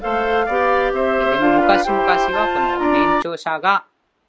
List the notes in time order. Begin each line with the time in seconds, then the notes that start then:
0.00 A3 A4 C5 F5
0.46 B3 G4 D5
0.92 C4 C5 E5
1.39 D4 F4 F5
1.60 B4
1.83 E4 G4 C5 G5
2.31 F4 A5
2.78 D4 D5 A#5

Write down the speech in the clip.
うんでも昔々はこの年長者が